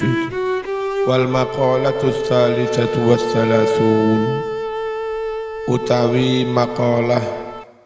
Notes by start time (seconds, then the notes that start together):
0.00 E4
0.31 F#4
0.65 G4
1.29 A4